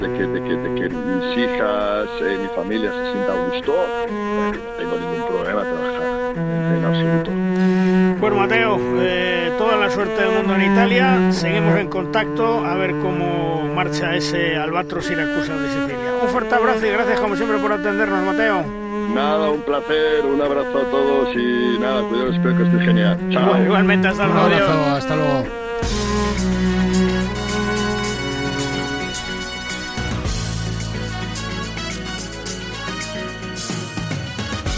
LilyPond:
\new Staff \with { instrumentName = "cello" } { \time 4/4 \tempo 4 = 66 b,4 b4 ais4 b4 | ais8 gis8 ais4 b4 e4 | fis4 b,4 b4 a8 g8 | fis8 e8 d2.~ |
d8 d'8 cis'8 b8 a8 b8 cis'8 d'8~ | d'8 gis4 ais4 b4 gis8~ | gis8 f4 fis4 gis8 cis'8 c'8 | ais8 gis8 fis4 gis4 cis4 | }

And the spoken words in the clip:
de que, de que, de que mis hijas, eh, mi familia se sienta a gusto, eh, no tengo ningún problema a trabajar en, en absoluto. Pues Mateo, eh, toda la suerte del mundo en Italia. Seguimos en contacto a ver cómo marcha ese Albatros Siracusa de Sicilia. Un fuerte abrazo y gracias como siempre por atendernos, Mateo. Nada, un placer, un abrazo a todos y nada, cuidado, espero que estéis genial. Chao. Igual, igualmente, hasta luego. Un abrazo, hasta luego.